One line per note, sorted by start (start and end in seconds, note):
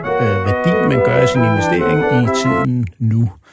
0.00 0.49 A#3
0.00 0.93 F#4
0.00 0.44 C#5
0.00 0.45 F#5
0.45 0.70 B3
0.45 1.78 B4
0.45 0.89 D#5
0.70 0.88 A3
0.88 1.10 G3
0.88 1.34 B3
0.88 1.35 E5
1.12 1.34 F#3
1.34 1.78 E3
1.34 1.57 E4
1.34 1.79 G5
1.57 1.77 D4
1.77 2.00 A3
1.77 1.99 C4
1.77 2.23 A4
1.77 2.23 F#5
2.00 2.23 B3
2.00 2.22 D4
2.23 2.65 C4
2.23 2.44 E4
2.23 2.45 G4
2.23 2.65 E5
2.44 2.65 F4
2.44 2.65 A4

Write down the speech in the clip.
øh, værdi, man gør af sin investering i tiden nu.